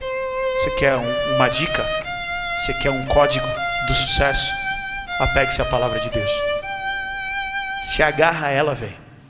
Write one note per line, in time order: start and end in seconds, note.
0.00 1.02 C5
1.02 1.53 D5
1.53 2.03 D#5
2.04 3.05 F5
3.07 3.31 D5
3.31 3.56 D#5
3.56 4.06 F5
4.06 5.07 G5
5.07 5.57 F5
5.60 6.10 D#5
6.11 6.61 D5
6.61 8.26 G5